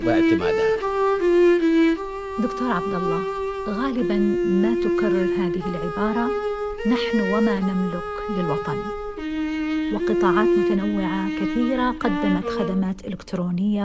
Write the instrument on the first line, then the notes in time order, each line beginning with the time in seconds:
viola
0.02 E4
0.40 A4
0.80 G4
1.19 F4
1.60 E4
1.96 G4
3.99 F4
5.60 G#4
6.78 A#4
7.61 G#4
9.17 D#4
9.99 F4
10.78 D#4
12.02 D4
12.42 A#3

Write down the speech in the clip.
واعتمادها. دكتور عبد الله غالبا ما تكرر هذه العبارة نحن وما نملك للوطن وقطاعات متنوعة كثيرة قدمت خدمات إلكترونية